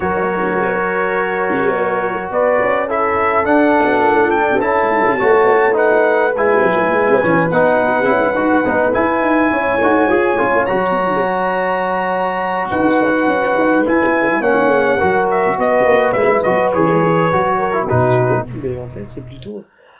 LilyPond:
<<
  \new Staff \with { instrumentName = "trumpet" } { \time 4/4 \tempo 4 = 104 cis''1 | d''4 e''4 fis''4. g''8 | a''2 fis''4 gis''4~ | gis''4 fis''2~ fis''8 gis''8~ |
gis''2~ gis''8 ais''4.~ | ais''2 fis''2 | gis''4 fis''4. e''8 dis''4 | e''8 dis''8 cis''2 b'4 | }
  \new Staff \with { instrumentName = "horn" } { \time 4/4 ais'1 | b'4 a'2.~ | a'4 cis''4 b'2~ | b'1~ |
b'8 cis''2.~ cis''8~ | cis''2 b'2~ | b'4 cis''4 ais'4 b'4~ | b'2~ b'8 ais'8 fis'4 | }
  \new Staff \with { instrumentName = "trombone" } { \time 4/4 fis'1~ | fis'4 e'4 d'2 | e'4 fis'4 dis'4 e'4~ | e'8 cis'8 dis'4 e'8 fis'8 dis'8 e'8~ |
e'4 fis'8 gis'8 f'8 fis'4.~ | fis'1 | e'4 cis'4 fis'2 | e'8 fis'8 gis'4 fis'8. e'16 dis'4 | }
  \new Staff \with { instrumentName = "tuba" } { \time 4/4 fis1 | b8 cis'4. d'2 | cis'4 a2 gis8 fis8 | gis8 e8 b4 cis'8 dis'8 b8 e'8 |
dis'8 cis'8 dis'8 f'8 cis'8 fis4.~ | fis2 dis'4 cis'8 dis'8 | e'4 ais4 fis4 b8 ais8 | gis8 fis8 e4 fis4 b,4 | }
>>